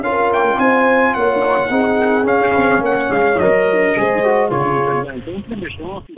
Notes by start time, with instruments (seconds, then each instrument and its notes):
0.00 tuba C#4, trombone F4, horn A#4, trumpet F5
0.33 trumpet G5
0.57 tuba C4, horn C5, trumpet G#5
1.14 tuba A#3, horn C#5, trumpet F#5
1.69 tuba C4, trombone D#4, horn G#4
2.23 tuba C#4, trombone C#4, trumpet F5
2.56 tuba C4
2.80 tuba A#3, horn C#5, trumpet F#5
3.10 tuba G#3, trumpet F5
3.38 tuba F#3, trombone A#4, trumpet D#5
3.96 tuba G#3, trombone G#4, horn C5
4.23 trombone F#4
4.50 tuba C#3, trombone F4, horn G#4, trumpet C#5